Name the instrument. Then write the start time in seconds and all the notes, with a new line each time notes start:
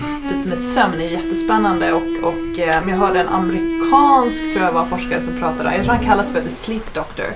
viola
0.00 D4
0.21 C#4
0.48 B3
0.93 E4
2.80 F#4
3.27 E4
4.21 D#4
4.70 B3